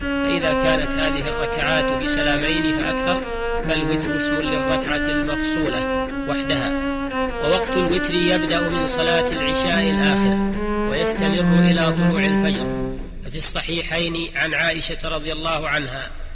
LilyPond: \new Staff \with { instrumentName = "cello" } { \time 4/4 \tempo 4 = 148 cis'4 c'4 cis'4 ais4 | c'4 d'4 dis'4 c'4 | ais4 dis4 d'4 c'4 | d'4 dis'4 c'4 cis'4~ |
cis'4. c'8 ais4 c'8 d'8 | dis'4 d'8 c'8 b4 c'4 | g2 gis4 a8 g8 | f4 e8 f8 g4 c4 | }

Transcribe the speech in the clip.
فإذا كانت هذه الركعات بسلامين فأكثر فالوتر اسم للركعة المفصولة وحدها. ووقت الوتر يبدأ من صلاة العشاء الآخر. ويستمر إلى طلوع الفجر. ففي الصحيحين عن عائشة رضي الله عنها